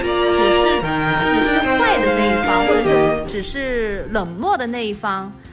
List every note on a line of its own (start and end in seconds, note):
0.00 0.81 A#3
0.00 0.81 F4
0.00 0.79 D5
0.00 0.83 A#5
0.79 1.22 D#3
0.79 2.45 D#4
0.79 1.60 A#4
0.79 2.04 G5
1.23 1.43 D#4
1.44 1.64 D4
1.63 1.82 C4
1.63 2.44 C5
1.82 2.02 A#3
2.03 2.43 G#3
2.03 2.86 F5
2.44 2.84 A#3
2.44 2.84 D4
2.44 2.65 A#4
2.65 2.83 G#4
2.83 3.25 D#3
2.83 3.24 A#3
2.83 3.23 G4
2.83 3.26 D#5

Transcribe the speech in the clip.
只是只是坏的那一方，或者说只是冷漠的那一方，